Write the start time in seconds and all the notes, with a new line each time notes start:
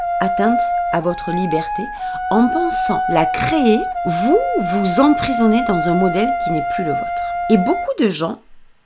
0.00 F5
1.00 G#5
1.97 F#5
3.93 F5